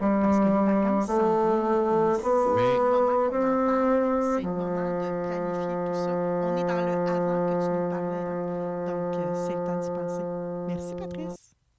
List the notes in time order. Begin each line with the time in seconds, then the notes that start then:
0.00 G3
1.07 A3
2.22 B3
3.30 C4
4.42 F3